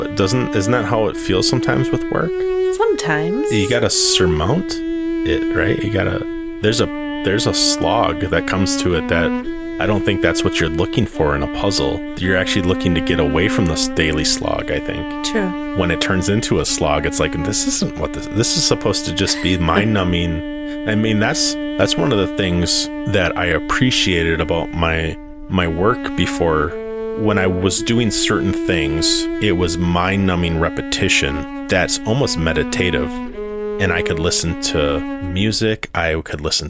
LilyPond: \new Staff \with { instrumentName = "viola" } { \time 4/4 \tempo 4 = 54 d'4 e'4 fis'8 gis'4 fis'8 | e'2 d'4. cis'8 | b8 e'4. d'4 c'4~ | c'4 d'2 cis'4 |
d'1~ | d'2. cis'4 | a4 e'2 cis'4~ | cis'4 b4 gis4 cis'4 | }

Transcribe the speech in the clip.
it doesn't, isn't that how it feels sometimes with work? Sometimes you got to surmount it right you got to there's a there's a slog that comes to it that i don't think that's what you're looking for in a puzzle you're actually looking to get away from this daily slog i think True. when it turns into a slog it's like this isn't what this this is supposed to just be mind numbing i mean that's that's one of the things that i appreciated about my my work before when i was doing certain things it was mind numbing repetition that's almost meditative and I could listen to music. I could listen